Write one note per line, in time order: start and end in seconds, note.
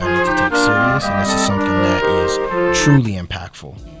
0.00 0.49 F3
0.00 0.24 F4
0.00 0.26 G#4
0.00 0.49 C5
0.24 0.49 D#4
0.24 0.50 G4
0.49 0.74 A#3
0.49 0.73 D4
0.49 1.00 F4
0.49 1.00 D5
0.73 1.02 G#3
0.73 0.98 C4
1.00 1.74 G3
1.00 1.25 A#3
1.00 1.26 G4
1.00 1.49 D#5
1.25 1.50 C4
1.25 1.48 A4
1.48 1.99 D4
1.48 2.48 A#4
1.48 1.99 D5
1.74 1.99 F3
1.99 2.49 D#3
1.99 2.49 G4
1.99 2.98 C5
2.49 2.98 F3
2.49 2.74 F4
2.49 2.98 A4
2.74 2.98 D#4